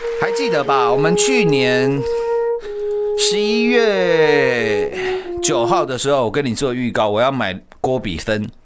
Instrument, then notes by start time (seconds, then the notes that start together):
horn
0.00 A#4
0.63 G#4
1.95 A#4
2.63 G#4
3.93 A#4
4.57 G#4
4.90 F#4
5.24 F4